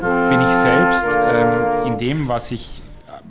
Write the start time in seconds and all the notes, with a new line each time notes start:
0.00 F3 C4 F4 A4
1.01 D3 A#3 A#4